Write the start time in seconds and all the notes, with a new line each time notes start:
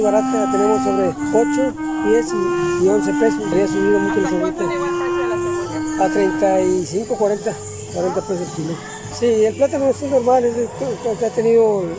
0.00 C4
1.15 D4
1.73 D#4
2.26 F4
2.83 D4
3.40 D#4
4.54 F4
5.68 D#4
6.80 G#4